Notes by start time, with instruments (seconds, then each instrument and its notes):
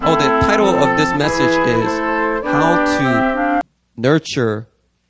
0.00 bassoon A3, clarinet C4, oboe E4, flute A4
0.59 bassoon F3, oboe A4
1.19 bassoon E3, clarinet E4, oboe G#4, flute B4
1.79 bassoon A3, oboe A4, flute C5
2.41 bassoon B3, clarinet D4, oboe G4, flute D5
3.01 clarinet C4, bassoon C4, flute E5
3.33 clarinet D4, flute F5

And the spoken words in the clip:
Oh, the title of this message is How to Nurture,